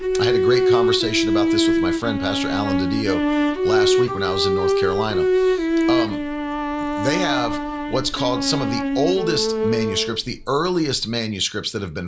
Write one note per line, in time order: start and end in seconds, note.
0.00 0.99 F#4
0.99 2.01 E4
2.03 3.05 C#4
3.06 3.55 D4
3.55 4.06 F#4
4.07 5.08 G4
5.09 5.57 F#4
5.57 6.08 E4
6.09 8.13 D4
8.16 9.16 C#4
9.16 10.17 A3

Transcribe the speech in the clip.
I had a great conversation about this with my friend Pastor Alan DiDio last week when I was in North Carolina. Um, they have what's called some of the oldest manuscripts, the earliest manuscripts that have been